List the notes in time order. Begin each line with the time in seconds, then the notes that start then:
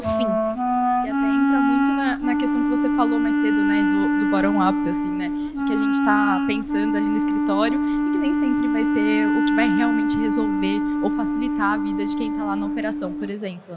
0.00 A3
0.54 B3
1.06 C#4
2.19 D4
5.53 C#4
6.65 D4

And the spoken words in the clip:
fim. E até entra muito na, na questão que você falou mais cedo, né, do, do bottom-up, assim, né, que a gente está pensando ali no escritório e que nem sempre vai ser o que vai realmente resolver ou facilitar a vida de quem está lá na operação, por exemplo,